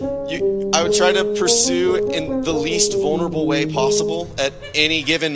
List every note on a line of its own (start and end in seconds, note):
0.00 0.38 C#4
0.38 0.80 G3
0.81 1.44 G#3
1.44 1.63 A#3
1.63 1.84 C4
1.87 2.06 G#3
2.06 2.27 C#4
2.28 2.49 C4
2.50 2.69 A#3
2.69 2.90 G#3
2.90 3.11 G3
3.11 3.31 F3
3.31 3.72 D#3
3.75 4.17 G#3